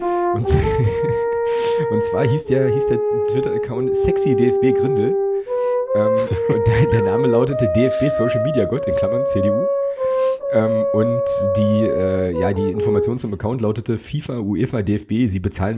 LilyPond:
\new Staff \with { instrumentName = "horn" } { \time 4/4 \tempo 4 = 146 f'4 g'8 a'8 ais'2~ | ais'2 gis'2~ | gis'4 g'2.~ | g'4~ g'16 b'4 c''4 ais'8.~ |
ais'2~ ais'16 dis''4.~ dis''16~ | dis''4~ dis''16 cis''2~ cis''8.~ | cis''16 c''4 cis''2~ cis''8.~ | cis''2 b'8 a'8 gis'4 | }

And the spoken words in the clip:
Und, und zwar hieß der, hieß der Twitter-Account Sexy DFB Grindel. Ähm, und der, der, Name lautete DFB Social Media Gott in Klammern CDU. Ähm, und die, äh, ja, die Information zum Account lautete FIFA, UEFA, DFB, sie bezahlen